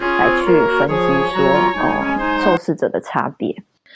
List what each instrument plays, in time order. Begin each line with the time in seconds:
0.00 bassoon C#4, clarinet F4, oboe G#4, flute C#5
0.22 bassoon C4
0.45 bassoon A#3, oboe A#4
0.65 clarinet F#4
0.86 bassoon F3, clarinet G#4, oboe C#5, flute G#5
1.31 bassoon F#3, clarinet F#4, flute A#5
1.51 clarinet F4
1.73 bassoon G#3, clarinet D#4, flute G#5
1.97 clarinet C#4
2.17 clarinet D#4, oboe C5
2.39 flute F#5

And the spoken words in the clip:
来去分析说，哦，受试者的差别。